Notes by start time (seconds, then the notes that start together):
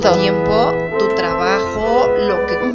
0.00 E3 B3 G#4 E5
0.89 A3 C4 A4
1.81 G#3 B3 B4
2.27 D5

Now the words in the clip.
tu tiempo, tu trabajo, lo que